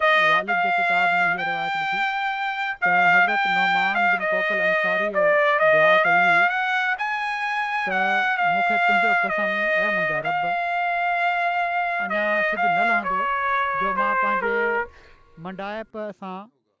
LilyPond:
\new Staff \with { instrumentName = "trumpet" } { \time 4/4 \tempo 4 = 129 dis''4 f''2 g''4~ | g''2 f''4 g''4~ | g''8 f''8 dis''2 d''4 | dis''4 f''4 fis''4 gis''4~ |
gis''4 fis''4 f''2 | dis''2 f''2~ | f''2 dis''4 f''4 | cis''2 c''4 ais'4 | }